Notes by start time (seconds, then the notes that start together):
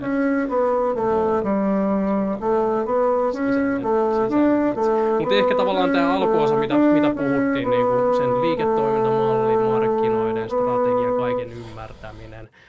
0.00 C#4
0.48 B3
0.95 A3
1.42 G3
2.39 A3
2.85 B3
3.32 C#4
3.83 A3
4.28 D4
4.75 A3
5.23 B3
5.72 C#4
6.19 A3
6.69 D4
7.14 C#4
7.63 B3
8.56 A3
10.48 B3